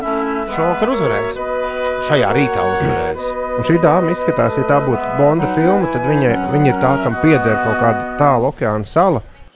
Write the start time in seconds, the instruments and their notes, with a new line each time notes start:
0.00 bassoon A3, clarinet C#4, oboe E4, flute E5
0.46 bassoon G#3, clarinet B3, oboe B4
0.90 bassoon A#3, clarinet F#4, oboe C#5
1.34 bassoon B3, oboe B4, flute D#5
2.24 bassoon A#3, oboe C#5, flute F#5
3.13 bassoon B3, oboe B4, flute D#5
4.47 bassoon A3
4.88 bassoon G#3, clarinet B3, flute E5
5.36 bassoon F#3, clarinet D#4, flute F#5
5.59 bassoon B3
5.78 bassoon E3, clarinet E4, flute G#5
6.04 clarinet D#4
6.26 bassoon F#3, clarinet C#4, flute F#5
6.46 clarinet B3
6.67 clarinet C#4, oboe A#4
6.95 flute E5
7.09 bassoon B2, clarinet B3, oboe F#4, flute D#5